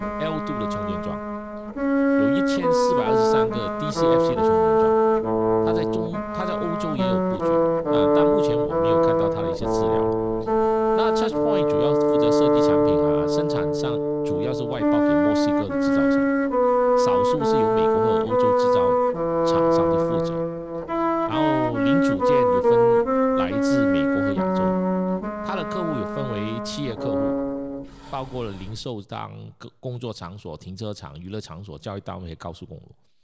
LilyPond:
\new Staff \with { instrumentName = "bassoon" } { \time 4/4 \tempo 4 = 69 gis2 cis'4 b8 a8 | gis8 e8 a4 a,4 gis4 | fis8 e8 d4 e4 a,4 | a4 d2.~ |
d4 d'4 cis'4 b4 | a4 b4 e2 | e'8 dis'8 cis'8 b8 ais8 c'8 cis'4 | fis4 gis2 cis4 | }